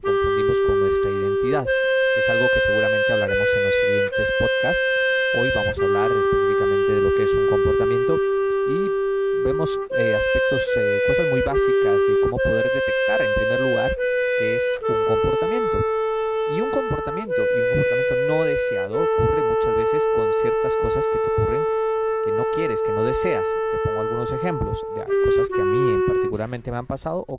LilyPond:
\new Staff \with { instrumentName = "clarinet" } { \time 4/4 \tempo 4 = 73 g'2 c''2 | b'4 c''2 g'4~ | g'1 | c''4 b'4 g'4 c''4~ |
c''4 b'4 a'2~ | a'4 b'2 a'4~ | a'1~ | a'2~ a'8 g'8 fis'4 | }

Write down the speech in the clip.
confundimos con nuestra identidad, que es algo que seguramente hablaremos en los siguientes podcasts. Hoy vamos a hablar específicamente de lo que es un comportamiento y vemos eh, aspectos, eh, cosas muy básicas de cómo poder detectar en primer lugar qué es un comportamiento. Y un comportamiento y un comportamiento no deseado ocurre muchas veces con ciertas cosas que te ocurren que no quieres, que no deseas. Te pongo algunos ejemplos de cosas que a mí en particularmente me han pasado o